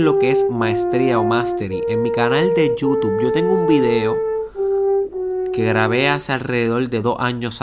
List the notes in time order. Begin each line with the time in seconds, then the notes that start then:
0.00 G4
0.54 F4
1.69 A#4
2.81 A4
4.54 G4
5.11 F#4